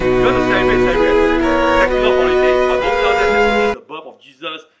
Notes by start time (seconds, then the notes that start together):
0.00 B2 D#4 F#4 B4
0.92 B3 E4 G#4
1.41 A#4 C#5
1.87 F#4 B4 D#5
2.80 A#3 G#4 F5
3.29 G#3